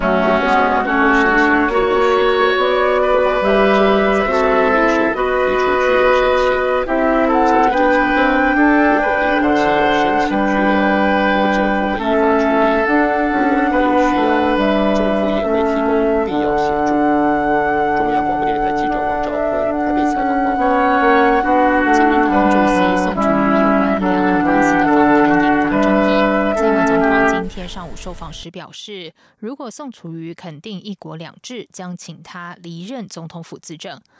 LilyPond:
<<
  \new Staff \with { instrumentName = "flute" } { \time 4/4 \tempo 4 = 70 fis'4 cis''2 d''4 | e''2 dis''2 | e''8 fis''8 g''2 fis''4 | g''2 e''4 fis''4~ |
fis''4 e''2 fis''4~ | fis''2~ fis''8 e''8 fis''4~ | fis''2. e''4 | fis''2 e''2 | }
  \new Staff \with { instrumentName = "oboe" } { \time 4/4 cis'4 fis'4 cis''4. b'8~ | b'4 a'4 b'2 | g'8 a'8 b'4 a'8 b'8 c''4 | b'2 a'2 |
b'2 a'2~ | a'1 | cis''4 fis'4 b'4 e'4 | a'8 g'8 a'8 fis'8 b'4 a'8 g'8 | }
  \new Staff \with { instrumentName = "clarinet" } { \time 4/4 a8 b8 cis'8 d'8 fis'2 | g'4 fis'8 e'8 fis'2 | e'4 d'2.~ | d'2 cis'4 d'4~ |
d'2 cis'4 d'4~ | d'1 | cis'4 d'2 cis'4 | d'2. cis'4 | }
  \new Staff \with { instrumentName = "bassoon" } { \time 4/4 fis8 gis8 a4 ais4 b4 | g4 c'4 b2 | c'4 b8 c'8 d'4 d4 | g2 a4 d'8 cis'8 |
b8 a8 g4 a4 d4~ | d2 d'4. cis'8 | b8 ais8 b8 a8 g8 fis8 g4 | fis8 e8 d4 g4 a4 | }
>>